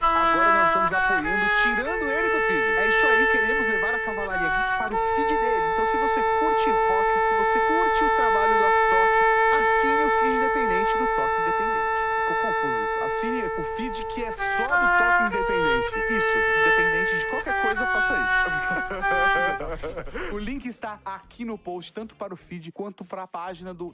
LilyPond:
\new Staff \with { instrumentName = "oboe" } { \time 4/4 \tempo 4 = 98 e'4. fis'8 gis'4 a'4~ | a'2. fis'4 | a'1~ | a'1~ |
a'1~ | a'2.~ a'8 g'8 | f'4 ais'4 a'2~ | a'8 g'8 fis'2 g'4 | }